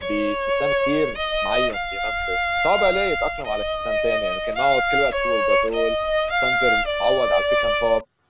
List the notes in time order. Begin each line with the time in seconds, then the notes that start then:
0.01 C#5
1.15 D#5
1.72 F5
3.44 D#5
4.55 F5
5.11 C#5
5.73 D#5
6.30 F5
6.85 D5